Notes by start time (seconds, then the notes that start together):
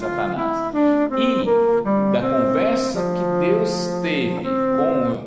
0.00 F4
0.36 E4
0.72 D4
1.09 C4
1.45 A#3
1.84 G3
2.20 C4
2.94 F3
4.42 C4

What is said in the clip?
Satanás e da conversa que Deus teve com